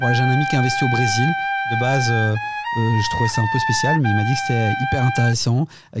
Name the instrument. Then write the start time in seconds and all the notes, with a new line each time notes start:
trumpet
0.00 G5
2.33 G#5
2.65 A#5
3.32 A5
4.03 G5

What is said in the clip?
Voilà j'ai un ami qui a investi au Brésil de base euh, je trouvais ça un peu spécial, mais il m'a dit que c'était hyper intéressant, euh,